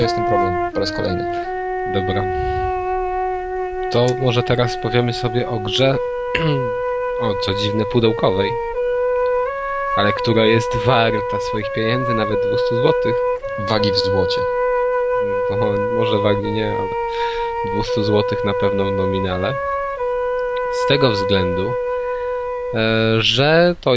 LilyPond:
\new Staff \with { instrumentName = "flute" } { \time 4/4 \tempo 4 = 84 f'4 dis'8 f'8 fis'2~ | fis'1~ | fis'16 b'2. ais'8.~ | ais'16 b'4 cis''4 b'4.~ b'16~ |
b'16 cis''4 b'4. cis''8 b'8.~ | b'2. ais'4~ | ais'4 b'2 cis''4 | b'1 | }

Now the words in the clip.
jest ten problem po raz kolejny. Dobra. To może teraz powiemy sobie o grze o co dziwne pudełkowej, ale która jest warta swoich pieniędzy, nawet 200 zł. Wagi w złocie. To może wagi nie, ale 200 zł na pewno w nominale. Z tego względu, że to